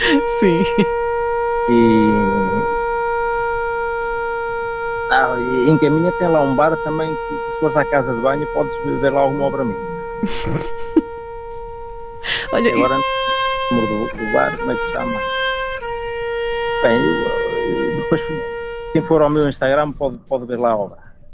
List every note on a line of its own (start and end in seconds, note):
0.00 12.47 A#4
12.47 14.13 C5
14.17 14.57 G#4
14.57 14.98 A#4
14.98 15.80 C5
15.80 19.14 A#4